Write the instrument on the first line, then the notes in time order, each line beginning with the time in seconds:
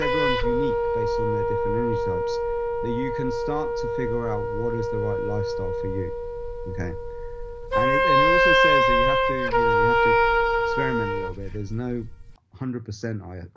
oboe
0.00 B4
0.42 A#4
7.71 C5
9.52 A#4